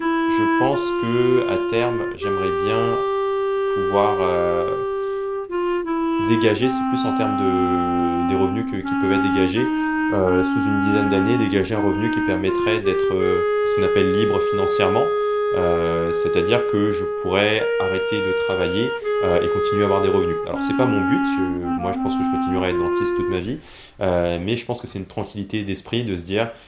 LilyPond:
\new Staff \with { instrumentName = "clarinet" } { \time 4/4 \tempo 4 = 82 e'4 f'2 g'4~ | g'2.~ g'8 f'8 | e'4 c'2. | cis'4 dis'4 cis'2 |
dis'4 f'8 g'8 gis'2~ | gis'1 | ais'2 gis'2 | cis'4. c'16 ais16 c'4 f'4 | }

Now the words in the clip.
je pense que à terme, j'aimerais bien pouvoir euh, dégager, c'est plus en termes de, des revenus que- qui peuvent être dégagés, euh, sous une dizaine d'années, dégager un revenu qui permettrait d'être euh, ce qu'on appelle libre financièrement. Euh, c'est-à-dire que je pourrais arrêter de travailler euh, et continuer à avoir des revenus. Alors c'est pas mon but, je- moi je pense que je continuerai à être dentiste toute ma vie, euh, mais je pense que c'est une tranquillité d'esprit de se dire